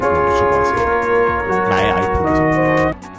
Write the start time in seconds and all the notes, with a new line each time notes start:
0.00 C#4 F4 G#4 C#5
0.73 A#3 A#4
1.46 F#3 F#4
2.19 D#3 D#5
2.54 C5